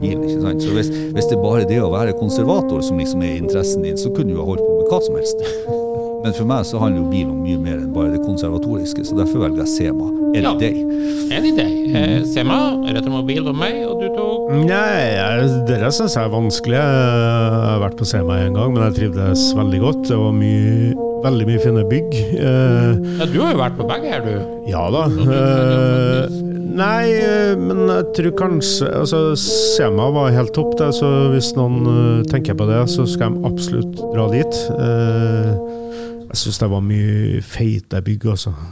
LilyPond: \new Staff \with { instrumentName = "tuba" } { \time 4/4 \tempo 4 = 53 dis4 ais4 c'4 g4 | a4 ais4 c'4 d'4 | dis'4 d'4 dis'4 c'4 | ais1 |
b4 c'4. ais8 a4 | f4 ais4 dis4 f4 | ais8 a8 g4 a4 ais4 | dis4 f4 ais2 | }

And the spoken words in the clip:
bilen. ikke sant? Så hvis, hvis det er bare det å være konservator som liksom er interessen din, så kunne du ha holdt på med hva som helst. Men for meg så handler jo bil om mye mer enn bare det konservatoriske, så derfor velger jeg Sema any Ja. day. Any day. Eh, Sema, retromobil på meg, og du tok Nei, jeg- dere syns jeg er vanskelig. Jeg har vært på Sema en gang, men jeg trivdes veldig godt. Det var mye, veldig mye fine bygg. Eh, Ja, du har jo vært på begge her, du. ja da. Eh, nei, men jeg tror kanskje altså, Sema var helt topp, der, så hvis noen eh, tenker på det, så skal de absolutt dra dit. Eh, jeg syns det var mye feite bygg, altså.